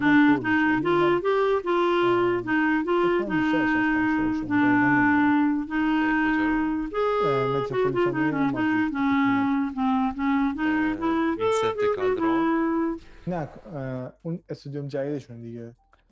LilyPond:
\new Staff \with { instrumentName = "clarinet" } { \time 4/4 \tempo 4 = 148 d'4 dis'4 f'4 g'4 | f'2 dis'4 f'4 | dis'2. d'4~ | d'2 dis'2~ |
dis'4 gis'2 fis'8 f'8 | dis'8 cis'8 dis'4 cis'2 | c'4 cis'4 dis'4 e'4 | a'4 gis'8 fis'8 e'2 | }